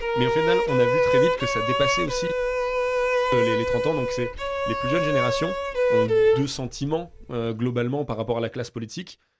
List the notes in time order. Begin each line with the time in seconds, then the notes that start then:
0.00 A#4
0.67 B4
1.39 C#5
2.07 B4
4.37 C#5
5.74 B4
6.08 A4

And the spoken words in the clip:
Mais au final, on a vu très vite que ça dépassait aussi les, les 30 ans. Donc, c'est les plus jeunes générations ont deux sentiments euh, globalement par rapport à la classe politique.